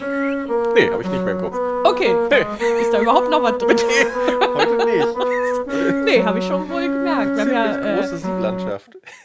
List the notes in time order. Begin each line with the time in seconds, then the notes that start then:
0.00 C#4
0.48 A#3
1.03 F#3
1.51 B3
2.04 A#3
2.31 G#3
2.59 A#3
3.07 B3
3.59 A#3
4.12 B3
4.63 A#3
5.13 B3
5.65 C#4
6.14 F#3
6.67 C#4
8.22 F#3